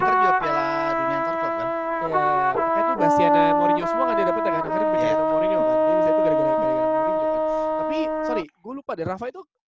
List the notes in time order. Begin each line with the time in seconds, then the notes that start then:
0.00 F#4
0.41 E4
2.12 F#4
2.56 E4
2.98 D4
3.80 E4
4.66 D#4